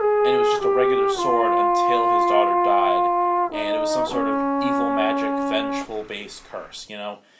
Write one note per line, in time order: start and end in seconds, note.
0.00 0.59 G#4
0.60 1.17 G4
1.17 3.51 F4
3.51 4.10 D#4
4.11 5.88 C#4